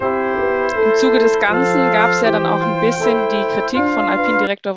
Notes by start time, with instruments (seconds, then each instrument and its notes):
0.00 tuba C4, trombone E4, horn G4, trumpet C5
0.38 tuba B3
0.75 tuba A3, horn A4
1.48 tuba F3, trombone A4, horn C5, trumpet F5
2.22 tuba E3, trombone G4, trumpet G5
2.60 trombone F4
2.98 tuba A3, trombone E4
3.73 tuba D4, trombone F4, trumpet F5
4.15 horn B4